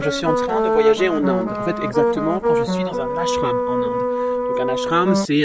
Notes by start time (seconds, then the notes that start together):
0.00 C#4
0.24 B3
0.47 A3
0.96 G#3
1.22 F#3
1.44 G#3
1.93 A#3
2.15 G#3
2.42 A#3
2.66 F#3
2.90 B3
5.04 G3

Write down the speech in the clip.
je suis en train de voyager en Inde. En fait, exactement quand je suis dans un ashram en Inde. Donc un ashram, c'est